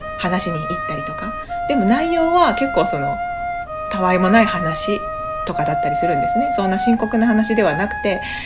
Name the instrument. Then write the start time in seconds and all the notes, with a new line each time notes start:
flute
0.00 D#5
1.48 F5
3.66 D#5
5.52 F5
6.59 F#5
6.95 G#5